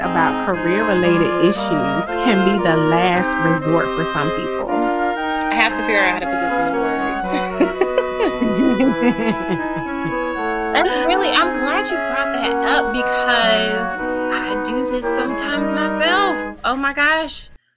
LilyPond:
<<
  \new Staff \with { instrumentName = "flute" } { \time 4/4 \tempo 4 = 116 gis'4 c''4 d''4 dis''4 | f''4 d''4 c''4 dis''4~ | dis''4 f''4 g''4 gis''4 | f''4 fis''4. e''8 dis''4~ |
dis''4 gis''2. | fis''2 gis''4 e''4 | fis''4 dis''4 cis''4 b'4~ | b'4 cis''4 dis''4 b'4 | }
  \new Staff \with { instrumentName = "oboe" } { \time 4/4 dis'4 gis'2 ais'4 | c''4 ais'4 g'4 c''4~ | c''4 ais'2 c''4 | gis'4 cis''4 b'8 ais'8 b'4~ |
b'2. cis''4~ | cis''4 b'8 a'8 gis'2 | fis'1~ | fis'4 g'8 gis'8 ais'4 gis'4 | }
  \new Staff \with { instrumentName = "clarinet" } { \time 4/4 c'4 dis'4 f'4 ais4 | f'2 dis'4 g'4 | gis'8 g'8 f'4 dis'2 | cis'2 fis'2~ |
fis'4 e'2.~ | e'4 dis'2 cis'4~ | cis'4 b4. ais8 dis'4~ | dis'4 e'4 dis'2 | }
  \new Staff \with { instrumentName = "bassoon" } { \time 4/4 gis,4 gis4 g8 f8 g4 | a4 ais4 c'2~ | c'4 d'4 dis'4 gis4 | cis'8 b8 ais8 gis8 fis4 b4 |
b,4 e4 e'8 dis'8 cis'8 b8 | a4 b4 c'4 cis'4 | ais4 b4 fis4 b,4 | b4 ais8 gis8 g4 gis4 | }
>>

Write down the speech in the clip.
about career related issues can be the last resort for some people? I have to figure out how to put this into words. And really, I'm glad you brought that up because I do this sometimes myself. Oh my gosh.